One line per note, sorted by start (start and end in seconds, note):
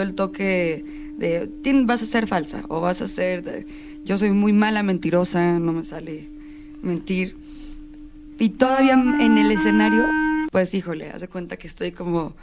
0.00 8.57 D4
8.57 9.03 C4
9.03 9.51 D4
9.52 10.47 D#4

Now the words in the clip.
el toque de, "Tien- vas a ser falsa o vas a ser... de-". yo soy muy mala mentirosa, no me sale mentir. Y todavía en el escenario, pues híjole, haz de cuenta que estoy como...